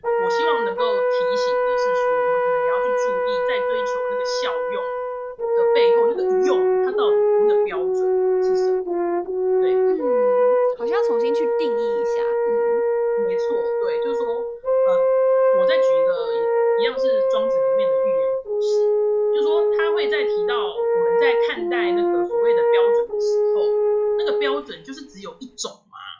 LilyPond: \new Staff \with { instrumentName = "horn" } { \time 4/4 \tempo 4 = 78 ais'4 b'2.~ | b'2. ais'4 | fis'4 gis'4 fis'4. f'8 | fis'4 b'4 ais'2~ |
ais'2. c''4~ | c''4 ais'4 c''2 | gis'2. ais'4 | f'4 ais'4 gis'2 | }